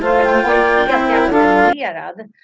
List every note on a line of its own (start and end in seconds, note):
0.00 0.43 A3
0.00 0.88 F4
0.00 0.44 C5
0.00 0.23 F5
0.23 1.31 G5
0.45 0.88 A#3
0.45 0.86 D5
0.86 1.29 C4
0.86 1.32 E4
0.86 1.07 C5
1.07 1.29 A#4
1.29 1.72 D4
1.29 1.73 F4
1.29 1.72 A4
1.29 1.73 F5